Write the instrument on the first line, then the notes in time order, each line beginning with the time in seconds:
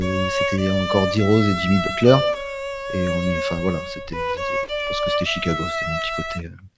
violin
0.01 C#5
0.57 D5
1.17 E5
2.04 D5
2.34 C#5
4.11 B4
4.37 C#5
4.68 D5
5.25 E5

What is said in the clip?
C'était encore D-Rose et Jimmy Butler. Et on y, enfin voilà, c'était, pense que c'était Chicago, c'était mon petit côté, euh,